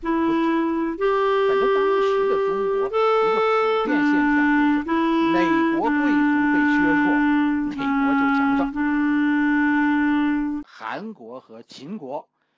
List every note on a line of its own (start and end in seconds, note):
0.02 0.98 E4
0.98 2.90 G4
2.90 3.87 A4
3.87 4.83 D4
4.85 5.82 E4
5.82 7.75 D4
7.75 8.72 C#4
8.72 10.63 D4